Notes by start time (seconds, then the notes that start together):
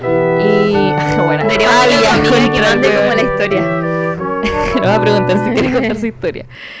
0.00 E3 B3 G4 E5
0.69 D3 D4 A4 F#5
1.05 B4
1.39 A3 E4 C#5 E5
2.08 D3 F#4 A4 D5
2.79 G3 G4 B4
3.15 F#3
3.48 E3 C#5 E5
3.82 B4 D5
4.16 F#3 C#4 A#4 C#5
4.51 D4
4.70 E4
4.83 B2 D4 F#4 B4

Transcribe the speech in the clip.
Y bueno, Deberíamos amiga que mande como la historia. Le voy a preguntar si quiere contar su historia.